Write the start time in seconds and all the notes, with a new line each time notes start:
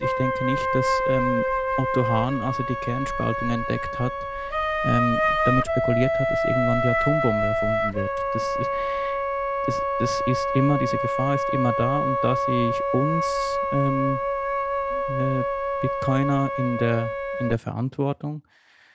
0.01 C5
2.26 C#5
4.51 D#5
5.66 E5
7.93 C#5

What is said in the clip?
Ich denke nicht, dass ähm, Otto Hahn, als er die Kernspaltung entdeckt hat, ähm, damit spekuliert hat, dass irgendwann die Atombombe erfunden wird. Das, das, das ist immer, diese Gefahr ist immer da und da sehe ich uns ähm, äh, Bitcoiner in der, in der Verantwortung,